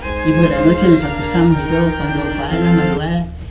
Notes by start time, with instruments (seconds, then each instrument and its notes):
0.00 cello G#3, viola D#4, violin C5 G#5
0.51 violin F5
0.99 cello A#3, viola D4, violin A#4
1.50 cello D#3, viola D#4, violin G5
2.01 viola D4
2.47 cello F3, viola C4, violin A4 F5